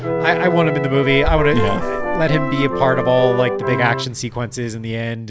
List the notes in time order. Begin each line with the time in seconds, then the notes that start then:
0.00 E3 B3 G#4 E5
0.90 G#3 E4 B4
1.35 A3 A4 C5
1.56 F4
1.79 B3 E4 G4 D5
2.00 D4 F4
2.24 C4 E4 E5
2.68 F3 A4 D5
3.14 G3 B3 G4
3.61 C3 E4 C5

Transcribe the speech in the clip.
i, I want him in the movie i want to Yeah. let him be a part of all like the big action sequences in the end